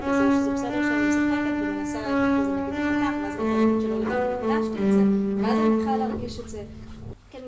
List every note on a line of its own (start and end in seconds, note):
0.00 0.68 C#4
0.68 2.03 D4
2.03 2.71 C#4
2.71 3.38 D4
3.38 4.06 A3
4.08 4.42 B3
4.42 4.76 A3
4.76 5.42 G3
5.42 6.11 A3